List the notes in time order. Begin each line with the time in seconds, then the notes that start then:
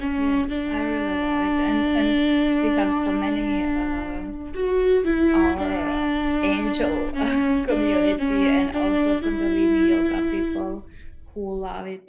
0.00 C#4
0.49 D4
4.54 F#4
5.04 E4
5.58 D4
7.13 C#4
7.69 D4
8.18 C#4
8.73 D4
9.21 E4